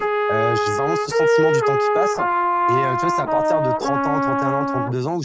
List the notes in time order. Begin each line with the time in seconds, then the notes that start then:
0.00 G#4
1.11 A#4
1.61 G#4
2.18 F4
3.26 D#4
3.82 C#4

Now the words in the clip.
Euh, j'ai vraiment ce sentiment du temps qui passe. Et euh, tu vois, c'est à partir de 30 ans, 31 ans, 32 ans que